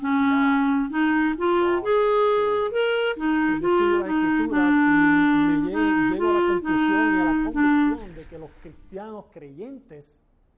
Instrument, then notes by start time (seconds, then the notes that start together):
clarinet
0.00 C#4
0.90 D#4
1.38 F4
1.82 G#4
2.71 A#4
3.16 D#4
3.60 F4
4.03 D#4
4.49 D4
5.70 D#4
6.16 F4
6.61 D#4
7.51 D4